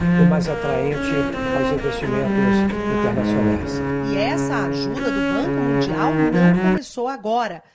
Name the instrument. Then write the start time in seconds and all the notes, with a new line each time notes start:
cello
0.00 F3
0.46 A#3
0.93 C#4
1.33 C4
1.79 A#3
2.05 G#3
2.24 G3
2.71 G#3
3.15 G#2
3.62 C#3
4.99 C#4
5.44 C#3
5.88 D#3
6.33 F3
6.55 F#3